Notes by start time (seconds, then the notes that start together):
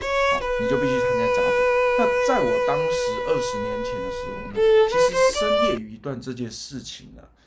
0.01 C#5
0.40 B4
4.55 A4
4.91 B4
5.12 C5
5.34 D5